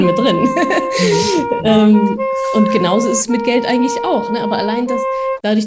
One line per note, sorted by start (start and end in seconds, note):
0.01 1.09 C5
1.09 1.62 A#4
1.62 1.89 G#4
1.91 2.16 A#4
2.16 3.24 C5
3.27 4.85 A#4
4.85 5.39 C5